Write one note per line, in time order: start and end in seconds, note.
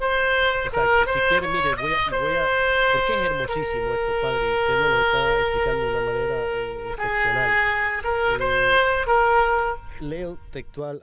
0.00 0.70 C5
0.72 1.06 A#4
1.06 1.41 C5
1.41 1.76 C#5
1.76 2.11 D#5
2.12 3.48 C5
3.48 6.97 A#4
6.98 8.02 G#4
8.04 8.38 A#4
8.39 9.06 C5
9.06 9.76 A#4